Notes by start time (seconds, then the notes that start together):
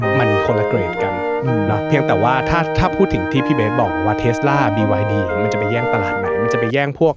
0.01 C4 D#4 G4 D#5
0.24 A#3
0.47 G#3 C5 F5
0.72 F3 G#4
0.93 A#3 D4 A#4
1.44 D#3 D#4 G5
2.88 D#4
3.35 D4 F4 G#5
3.84 D#4 G5
4.52 D4
4.76 C4 C5
5.05 A#3
5.27 G#3 F5
5.73 A#3 D4 A#4
6.23 G4 D5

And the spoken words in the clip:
มันคนละเกรดกันอืมเนาะเพียงแต่ว่าถ้าถ้าพูดถึงที่พี่เบสบอกว่า Tesla BYD มันจะไปแย่งตลาดไหน มันจะไปแย่งพวก